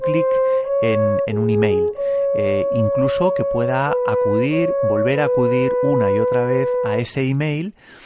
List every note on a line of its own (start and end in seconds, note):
0.00 0.64 C5
0.64 1.27 C#5
1.29 1.93 G#4
1.95 3.86 C#5
3.86 4.49 B4
4.49 5.13 C#5
5.13 7.05 B4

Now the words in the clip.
clic en, en, un email. Eh, incluso que pueda acudir, volver a acudir una y otra vez a ese email